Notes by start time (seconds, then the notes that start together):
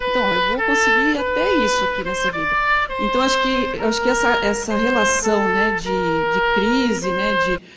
0.00 B4
0.57 A4
1.17 B4
2.04 C5
2.32 D5
2.88 C5
3.78 A#4
4.69 C5
5.22 A4
5.85 A#4
7.02 C5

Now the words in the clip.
Então, ó, eu vou conseguir até isso aqui nessa vida. Então, acho que, acho que essa, essa relação né, de, de crise, né, de,